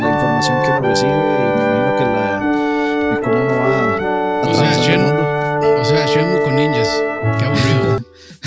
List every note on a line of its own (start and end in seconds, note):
0.00 0.79 D3
0.00 0.81 F#4
0.00 0.40 D5
0.00 0.80 A5
0.42 0.80 C5
0.79 2.39 G3
0.79 3.21 D4
0.79 2.40 B4
0.79 2.40 G5
2.40 3.20 D4
2.40 7.61 A4
2.40 3.20 F#5
3.21 3.62 A3
3.21 4.01 C#4
3.21 3.99 E5
3.62 3.99 G3
3.99 4.39 F#3
3.99 7.21 D4
3.99 5.58 F#5
4.45 4.80 E3
4.80 5.60 D3
5.60 7.20 A3
5.60 7.98 E5
7.22 7.98 A2
7.22 7.98 C#4
7.62 7.98 G4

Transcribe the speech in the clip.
la información que uno recibe y me imagino que la, cómo uno va atravesando o sea, el mundo. O sea, Shenmue con ninjas. Qué aburrido.